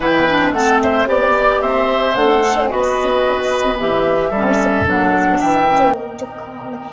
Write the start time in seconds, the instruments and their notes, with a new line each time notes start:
0.00 bassoon E3, clarinet E4, oboe B4, flute G5
0.28 clarinet D4
0.51 bassoon A3, clarinet C4, oboe A4, flute F#5
0.81 oboe C5, flute E5
1.06 bassoon B3, clarinet G4, oboe D5, flute D5
1.61 bassoon C4, oboe C5, flute E5
2.15 bassoon A3, clarinet A4, flute F#5
2.68 bassoon B3, clarinet F#4, oboe B4, flute D#5
3.78 bassoon E3, clarinet G4, flute E5
4.30 bassoon G3, clarinet C#4, oboe A4
4.85 bassoon F#3, clarinet D4, flute F#5
5.40 bassoon E3, oboe E5, flute G5
5.70 clarinet C#4